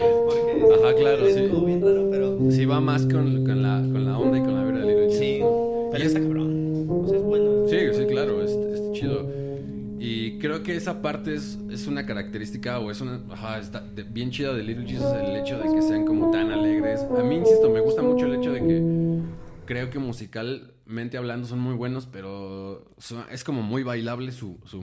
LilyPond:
\new Staff \with { instrumentName = "tuba" } { \time 4/4 \tempo 4 = 100 ais4 a4 g8 f8 g4 | c2. c'4 | gis4 ais4 dis4. f16 g16 | gis2. cis4 |
gis1~ | gis1~ | gis4 cis'4 dis'4 e'8 dis'8 | cis'8 b8 a4 b4 e4 | }